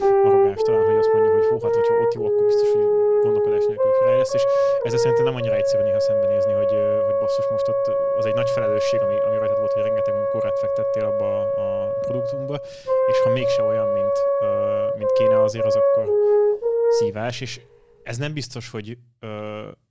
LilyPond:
\new Staff \with { instrumentName = "horn" } { \time 4/4 \tempo 4 = 112 g'4 a'2 ais'4 | gis'2. c''4 | cis''4 ais'4 cis''2~ | cis''1~ |
cis''1~ | cis''1 | c''4 cis''2. | c''4 cis''4 gis'4 ais'4 | }